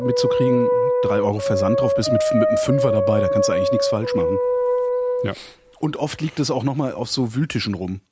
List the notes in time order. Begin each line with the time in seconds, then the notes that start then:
0.00 B4
1.35 C#5
2.02 D#5
2.66 C#5
4.00 B4